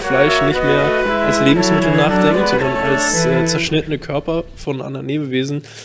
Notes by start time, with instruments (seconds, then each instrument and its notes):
0.00 cello A#3 F#4, oboe C#5, clarinet F#5
0.26 clarinet E5
0.53 cello B3, oboe B4, clarinet D#5
0.81 cello A3
1.04 cello G#3 E4, clarinet E5
1.55 cello F#3, oboe A4, clarinet C#5
1.82 cello E3, oboe G#4
2.05 cello F#3 D4, oboe A4, clarinet D5
2.30 cello G#3 B3, oboe B4
2.60 cello A3 C#4, oboe A4, clarinet C#5
2.86 cello D4
3.11 cello E3 E4, clarinet B4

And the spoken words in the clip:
Fleisch nicht mehr als Lebensmittel nachdenkt, sondern als äh, zerschnittene Körper von anderen Lebewesen,